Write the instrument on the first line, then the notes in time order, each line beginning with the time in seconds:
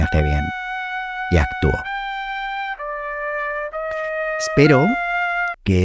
trumpet
0.00 F#5
1.84 G5
2.78 D5
3.72 D#5
4.64 F5